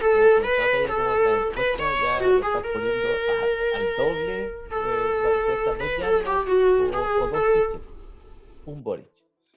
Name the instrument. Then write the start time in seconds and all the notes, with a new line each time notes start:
viola
0.00 A4
0.43 B4
0.87 A4
1.56 B4
1.79 C#5
2.20 F#4
2.42 G#4
2.63 A#4
4.70 A4
5.80 B4
6.02 A4
6.26 G4
6.46 F#4
6.92 G#4
7.33 A4